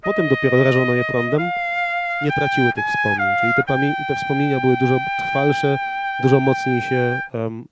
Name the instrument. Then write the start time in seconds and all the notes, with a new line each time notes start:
trumpet
0.03 D#5
1.37 F5
2.29 G5
2.76 G#5
3.18 F5
3.67 G5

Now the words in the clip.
potem dopiero rażono je prądem, nie traciły tych wspomnień, czyli te, te wspomnienia były dużo trwalsze, dużo mocniej się um,